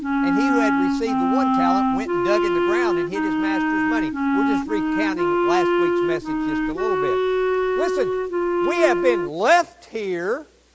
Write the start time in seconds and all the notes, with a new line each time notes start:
0.00 C#4
1.02 C4
2.05 F4
3.11 D#4
4.11 C#4
4.65 D#4
5.15 F4
6.21 D#4
6.74 F#4
8.29 F4